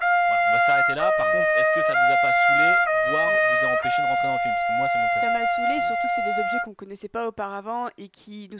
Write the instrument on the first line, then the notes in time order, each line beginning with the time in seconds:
trumpet
0.00 F5
0.98 D#5
1.93 F5
2.86 D#5
3.82 F5